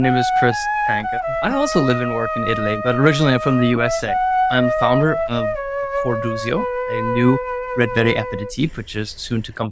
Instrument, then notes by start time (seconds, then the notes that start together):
flute
0.00 F#5
0.50 G#5
1.02 F#5
1.22 E5
1.49 D#5
3.77 E5
4.05 F#5
4.53 D#5
5.04 E5
5.31 D#5
5.55 C#5
6.54 B4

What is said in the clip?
name is Chris Tanka. I also live and work in Italy, but originally I'm from the USA. I'm founder of Cordusio, a new red berry aperitif, which is soon to come